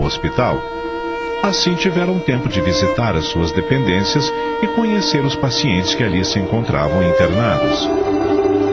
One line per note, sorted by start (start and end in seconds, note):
0.01 2.49 A#4
2.50 2.98 C5
2.98 6.82 A#4
6.83 7.31 C5
7.31 7.80 D5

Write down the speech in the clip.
hospital. Assim tiveram tempo de visitar as suas dependências e conhecer os pacientes que ali se encontravam internados.